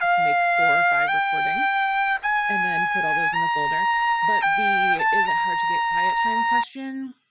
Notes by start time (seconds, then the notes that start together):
0.00 F5
1.07 G5
2.22 G#5
3.33 A#5
4.41 G5
4.98 A5
5.26 A#5